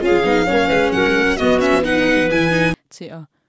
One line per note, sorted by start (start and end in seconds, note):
0.00 0.24 C#4
0.00 0.23 F4
0.00 0.46 G#4
0.00 0.91 F5
0.24 0.47 B3
0.24 0.46 D#4
0.46 0.70 A#3
0.46 1.37 C#4
0.46 0.68 C#5
0.68 0.92 G#3
0.68 0.90 B4
0.91 1.40 F#3
0.91 1.37 A#4
0.91 1.36 F#5
1.36 1.59 B3
1.36 2.31 B3
1.36 1.82 F#4
1.36 1.59 D#5
1.59 1.82 C#4
1.59 1.83 E5
1.82 2.28 D#4
1.82 2.74 B4
1.82 2.29 F#5
2.30 2.74 E3
2.30 2.50 E4
2.30 2.74 G#5
2.50 2.73 D#4